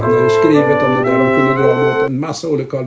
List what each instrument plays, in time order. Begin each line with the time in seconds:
0.00 tuba A3, trombone E4, horn A4, trumpet C5
0.53 tuba B3, trombone D4, trumpet D5
0.79 horn G4
1.04 tuba C4, trombone C4, trumpet E5
1.56 tuba A3, horn A4, trumpet F#5